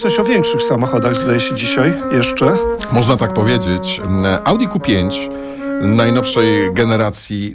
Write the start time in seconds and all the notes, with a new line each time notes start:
0.00 A#3
0.81 C4
1.61 C#4
1.98 C4
2.39 A#3
2.77 G#3
3.18 F#3
3.98 G#3
4.78 C#3
5.57 C#4
5.96 C4
6.33 A#3
6.73 G#3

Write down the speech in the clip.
coś o większych samochodach, zdaje się, dzisiaj jeszcze? Można tak powiedzieć. Audi Q5 najnowszej generacji